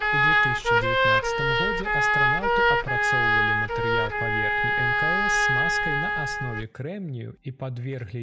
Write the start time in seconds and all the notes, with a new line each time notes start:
0.00 G#4
0.65 A#4
0.81 C5
1.22 A#4
1.84 G#4
2.42 A#4
2.87 G#4
3.68 A#4
4.10 G#4